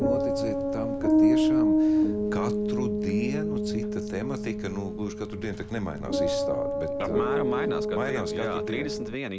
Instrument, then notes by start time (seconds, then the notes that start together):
tuba
0.00 C#4
1.03 D#4
2.02 G#3
6.09 C#4
7.09 G#3